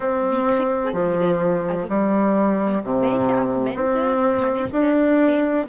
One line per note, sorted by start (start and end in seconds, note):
0.00 0.92 C4
0.92 1.86 F3
1.89 2.83 G3
2.83 3.74 C3
3.74 4.67 C4
4.72 5.65 D4